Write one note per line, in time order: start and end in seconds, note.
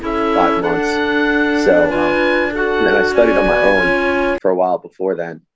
0.00 0.63 C#4
0.00 0.61 E4
0.00 1.88 A4
0.00 0.62 E5
0.61 1.86 D4
0.61 3.12 D4
0.61 1.88 F#5
1.88 2.51 F4
1.88 2.50 B4
1.88 2.53 G#5
2.50 3.77 F#4
2.50 3.13 A4
2.50 3.15 F#5
3.12 3.43 C#4
3.12 3.76 D5
3.12 4.38 G#5
3.47 3.74 B3
3.74 4.37 C#4
3.74 4.38 F4
3.74 4.38 C#5